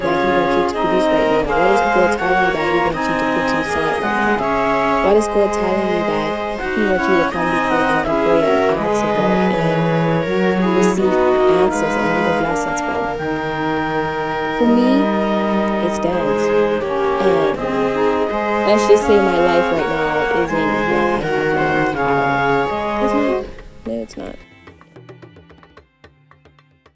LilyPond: <<
  \new Staff \with { instrumentName = "clarinet" } { \time 4/4 \tempo 4 = 82 cis''4 dis''4 f''4 fis''8 ais''8 | gis''4. fis''8 e''4 dis''4~ | dis''4 fis''4 gis''8 fis''8 e''4 | dis''4 cis''2 dis''4 |
f''2 g''2 | dis''2 c''4 cis''4 | dis''2 f''4 fis''4 | gis''4 fis''4 f''4 dis''4 | }
  \new Staff \with { instrumentName = "viola" } { \time 4/4 gis'4. ais'8 c''4 cis''4 | dis''2 cis''4 c''4~ | c''4. cis''8 dis''4 gis'8 ais'8 | b'2 ais'8 gis'8 fis'4 |
b'4 ais'2.~ | ais'2 gis'4 g'4 | gis'4 c''4 cis''2 | c''4 ais'8 c''8 cis''4. c''8 | }
  \new Staff \with { instrumentName = "saxophone" } { \time 4/4 f'4 dis'4 gis'4 fis'8 f'8 | dis'4 gis'2.~ | gis'4 fis'8 e'8 dis'4 e'8 fis'8 | gis'2 fis'8 e'8 dis'4~ |
dis'4 d'4 dis'2~ | dis'2. cis'4 | c'8 dis'8 gis'2 ais'4 | dis'8 f'8 fis'4 gis'4.~ gis'16 fis'16 | }
  \new Staff \with { instrumentName = "cello" } { \time 4/4 cis'4 c'4 ais8 gis8 ais4 | c'4 ais8 gis8 cis'4 gis4~ | gis4 dis'8 cis'8 c'4 cis'4 | gis8 fis8 e4 fis4 b8 ais8 |
gis4 ais4 dis2 | g2 gis4 ais4 | c'4 gis4 cis'8 c'8 ais4 | gis4 dis4 cis4 gis4 | }
>>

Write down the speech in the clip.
that He wants you to produce right now? What is God telling you that He wants you to put to the side right now? What is God telling you that He wants you to come before Him and pray and ask about and receive answers and even blessings from? For me, it's dance. And let's just say my life right now isn't what I have planned at all. It's not. No, it's not.